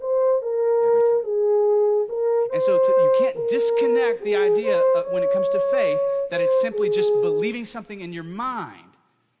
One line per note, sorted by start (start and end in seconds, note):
0.00 0.42 C5
0.42 1.23 A#4
1.23 2.07 G#4
2.08 2.49 A#4
2.49 3.33 C5
3.35 4.19 A#4
4.20 4.62 G#4
4.62 5.04 C5
5.04 6.30 C#5
6.30 6.71 C5
6.71 7.54 G#4